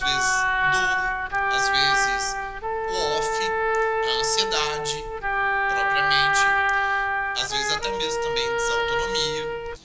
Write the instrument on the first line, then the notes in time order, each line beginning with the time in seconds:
oboe
0.00 F#4
1.30 G4
2.61 A4
5.21 G4
7.50 G#4
7.81 A#4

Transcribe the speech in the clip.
vezes dor, às vezes o off, a ansiedade propriamente, às vezes até mesmo também desautonomia